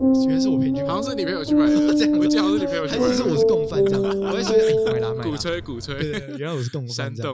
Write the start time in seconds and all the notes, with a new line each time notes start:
0.00 C4
0.72 C#4
1.47 D4
2.57 C#4
2.96 B3
3.33 A3
3.73 G3
4.46 A3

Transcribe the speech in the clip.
原来是我陪你去买的，好像是你陪我去买的 这样子我记得好像是你陪我去还买的。只是我是共犯这样？我在说，哎，买啦买啦，鼓吹鼓吹，对对对，原来我是共煽犯这样。